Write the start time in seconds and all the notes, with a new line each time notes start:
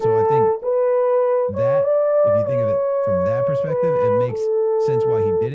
0.00 A4
0.62 B4
1.53 C#5
1.84 D5
2.45 C#5
3.67 B4
4.29 A4